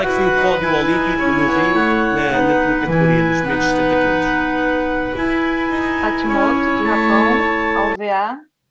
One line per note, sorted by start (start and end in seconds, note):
0.00 0.33 E4
0.00 0.57 F#4
0.00 1.17 B4
0.00 0.58 F#5
0.34 0.62 D#4
0.62 0.89 E4
0.62 2.29 E4
0.62 1.75 G#5
0.89 1.17 D#4
1.18 1.46 C#4
1.18 2.31 C#5
1.46 1.73 B3
1.73 2.30 A3
1.73 2.88 F#5
2.29 2.87 B3
2.29 2.86 D#4
2.29 6.28 B4
2.87 3.43 E3
2.87 3.44 E4
2.87 3.45 G#5
3.43 5.13 B3
3.43 5.15 D#4
3.43 5.15 F#5
5.15 5.69 E4
5.15 7.96 E4
5.15 6.84 G#5
5.69 6.25 D#4
6.27 6.83 C#4
6.27 7.96 C#5
6.83 7.96 A3
6.83 7.96 A5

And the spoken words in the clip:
é que foi o pódio olímpico no Rio na, na tua categoria, nos menos 70 quilos? Tatimoto, do Japão, Alvear,